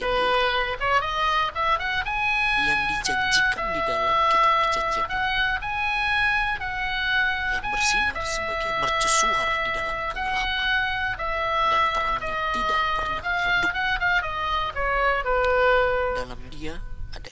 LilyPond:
\new Staff \with { instrumentName = "oboe" } { \time 4/4 \tempo 4 = 118 b'4. cis''8 dis''4 e''8 fis''8 | gis''2 fis''4 e''4~ | e''2 fis''4 gis''4~ | gis''4 fis''2 gis''4 |
e''1 | fis''2 e''2 | dis''2 f''4 fis''8 f''8 | dis''4 cis''4 b'2 | }